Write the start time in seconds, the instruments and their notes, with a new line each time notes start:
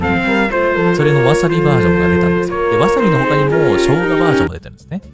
0.00 cello F3, viola C4, horn A4, trumpet F5
0.24 cello G3, horn A#4
0.50 cello A3, viola F4, horn C5, trumpet C5
0.74 cello F3, horn A4
0.95 cello A#3, horn A#4, trumpet C#5
1.49 cello F3, horn A4, trumpet C5
2.48 cello A#3, horn A#4, trumpet C#5
2.98 cello C4, viola D#4, trumpet C5
3.24 horn G#4
3.50 cello C#4, viola F4, trumpet A#4
3.73 horn G4
3.86 horn F4
3.98 cello D#4, viola D#4, horn G4
4.26 viola C#4